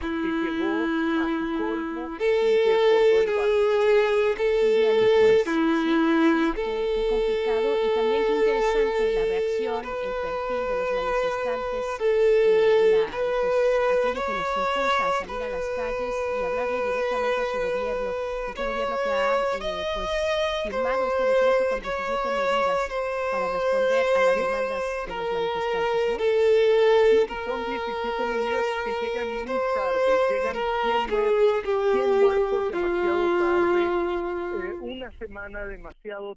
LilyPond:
\new Staff \with { instrumentName = "violin" } { \time 4/4 \tempo 4 = 55 e'2 a'4 gis'4 | a'4 e'4 a'2~ | a'4 b'2 a'4 | b'4 cis''4 b'2~ |
b'4 cis''4 dis''4 c''4 | cis''4 c''2 ais'4 | a'4 ais'2 c''4 | ais'8 gis'8 g'4 f'2 | }